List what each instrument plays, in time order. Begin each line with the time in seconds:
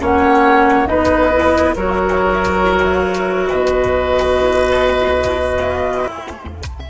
0.00 bassoon A#3, clarinet C#4, oboe C#5, flute F#5
0.86 bassoon B3, clarinet D#4, oboe B4, flute D#5
1.32 clarinet E4
1.75 bassoon F#3, clarinet F#4, oboe A#4, flute C#5
3.47 bassoon B2, oboe B4, flute D#5